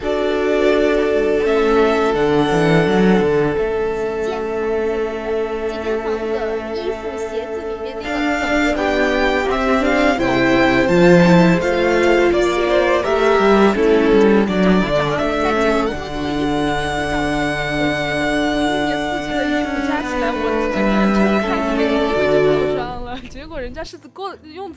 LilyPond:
<<
  \new Staff \with { instrumentName = "violin" } { \time 4/4 \tempo 4 = 84 d''2 e''4 fis''4~ | fis''4 e''2.~ | e''2.~ e''16 f''8.~ | f''16 g''4 e''8 f''8 g''4 a''8.~ |
a''16 f''4 d''4 e''4 a'8.~ | a'16 d''4 e''4 fis''4.~ fis''16~ | fis''1~ | fis''4 e''4. d''4. | }
  \new Staff \with { instrumentName = "violin" } { \time 4/4 a'1~ | a'1~ | a'1~ | a'16 g'2 c''4.~ c''16~ |
c''4~ c''16 d''8 c''8 ais'4 e'8.~ | e'16 a'2.~ a'8.~ | a'1 | b'2 a'2 | }
  \new Staff \with { instrumentName = "viola" } { \time 4/4 fis'2 cis'4 d'4~ | d'4 cis'2.~ | cis'2.~ cis'16 d'8.~ | d'4~ d'16 c'8 d'8 e'4 f'8 e'16~ |
e'16 f'2 g'4 cis'8.~ | cis'16 d'4. cis'8 d'4.~ d'16~ | d'1~ | d'2 cis'4 fis'4 | }
  \new Staff \with { instrumentName = "cello" } { \time 4/4 d'2 a4 d8 e8 | fis8 d8 a2.~ | a2.~ a16 d'8.~ | d'16 b4 c'4 c4 f8.~ |
f16 a4 ais4 a8 g8 a8 g16~ | g16 fis8 d8 a4 d4.~ d16~ | d2. d'8 cis'8 | b8 a8 g4 a4 d4 | }
>>